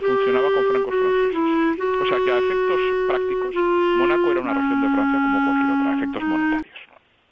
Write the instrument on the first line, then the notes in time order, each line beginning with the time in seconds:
clarinet
0.00 G4
0.87 F#4
1.32 E4
1.76 F#4
3.53 F4
4.42 C#4
6.16 D#4